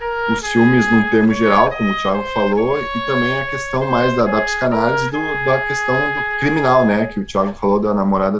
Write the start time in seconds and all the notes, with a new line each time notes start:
0.00 A#4
0.42 G#4
1.29 C#5
1.70 D#5
2.13 C5
2.56 C#5
3.80 C5
4.25 G#4
4.70 A#4
5.12 G#4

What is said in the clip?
os ciúmes num termo geral, como o Thiago falou, e também a questão mais da, da psicanálise do, da questão do criminal, né, que o Thiago falou da namorada